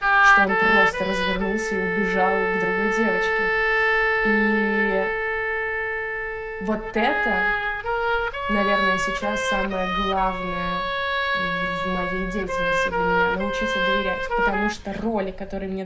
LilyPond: \new Staff \with { instrumentName = "oboe" } { \time 4/4 \tempo 4 = 130 g'4 a'4 b'4 a'4~ | a'1~ | a'1~ | a'2. gis'4~ |
gis'4 ais'4 cis''2 | c''4 dis''4 cis''2~ | cis''2. c''4 | ais'4 c''2 ais'8 gis'8 | }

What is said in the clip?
что он просто развернулся и убежал к другой девочке. И вот это наверное, сейчас самое главное в моей деятельности для меня— научиться доверять. Потому что роли, которые мне